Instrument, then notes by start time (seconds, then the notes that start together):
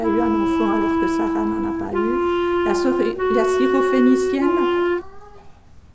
clarinet
0.00 E4
1.91 F4
3.15 F#4
4.38 F4